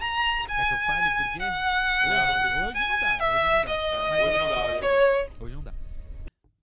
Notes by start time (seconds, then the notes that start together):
0.00 A#5
0.48 G#5
1.38 F#5
2.74 G#5
3.19 E5
3.66 D#5
4.81 C#5